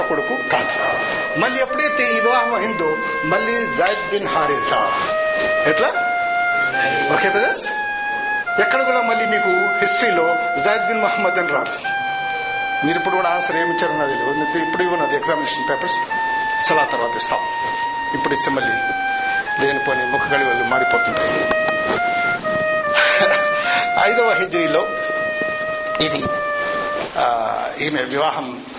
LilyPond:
\new Staff \with { instrumentName = "trumpet" } { \time 4/4 \tempo 4 = 71 dis''2 d''4 c''4~ | c''4 cis''4 dis''4 f''4 | g''4 gis''4 f''2~ | f''2 g''2 |
a''2 ais''4 a''4 | ais''2 g''4 gis''4 | g''8 f''8 dis''4 f''8 dis''8 d''4 | f''4 dis''2 d''4 | }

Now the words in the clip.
కొడుకు కాదు. మళ్ళీ ఎప్పుడైతే ఈ వివాహం అయిందో మళ్ళీ జాయిద్ బిన్ హారితా ఎట్లా? ఓకే బ్రదర్స్ ఎక్కడ కూడా మళ్ళీ మీకు హిస్టరీలో జైద్ బిన్ మహమ్మద్ అని రాదు. మీరు ఇప్పుడు కూడా ఆన్సర్ ఏమి ఇచ్చారో నాకు ఇప్పుడు ఇవ్వనది ఎగ్జామినేషన్ పేపర్స్ సలా తర్వాత ఇస్తాం. ఇప్పుడు ఇస్తే మళ్ళీ లేనిపోని ముఖ గడివలు మారిపోతుంటాయి. ఐదవ హిజరీలో ఇది ఈమె వివాహం